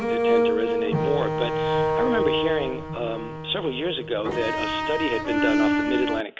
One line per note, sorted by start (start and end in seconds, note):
0.00 0.92 A#3
0.92 4.26 D#3
4.31 5.25 D#4
5.25 6.20 D4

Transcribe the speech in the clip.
that tend to resonate more. But I remember hearing um, several years ago that a study had been done off the mid Atlantic